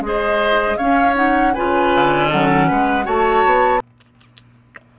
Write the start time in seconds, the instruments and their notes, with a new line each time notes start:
0.00 bassoon G#3, clarinet G#4, flute D#5
0.07 oboe C5
0.76 clarinet C#4, bassoon C#4, oboe C#5, flute F5
1.15 clarinet D#4, flute F#5
1.53 bassoon C#3, clarinet F4, oboe B4, flute G#5
2.29 bassoon F#3, clarinet C#4, oboe A4, flute F#5
2.67 bassoon G#3, oboe B4
3.03 bassoon A3, clarinet F#4, oboe C#5, flute A5
3.44 bassoon B3